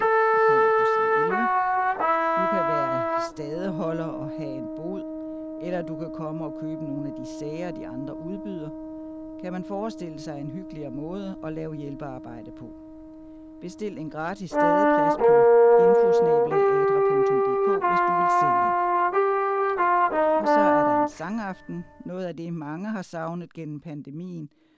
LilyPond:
\new Staff \with { instrumentName = "trombone" } { \time 4/4 \tempo 4 = 91 a'2 fis'4 e'4~ | e'4 dis'2.~ | dis'1~ | dis'1~ |
dis'1~ | dis'2 d'4 ais4~ | ais4 g'2 f'4~ | f'4 g'4 f'8 dis'8 d'4 | }